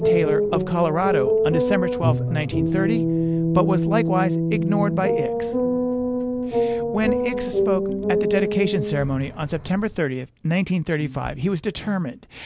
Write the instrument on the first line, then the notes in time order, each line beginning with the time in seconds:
tuba
0.00 A3
0.23 G#3
0.52 F#3
1.02 G#3
1.25 A3
1.51 B3
2.01 B2
2.52 E3
5.03 A#3
5.52 B3
6.51 A#3
7.03 B3
7.52 G3
8.01 G#3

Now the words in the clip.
Taylor of Colorado on December 12, 1930, but was likewise ignored by Ickes. When Ickes spoke at the dedication ceremony on September 30th, 1935, he was determined,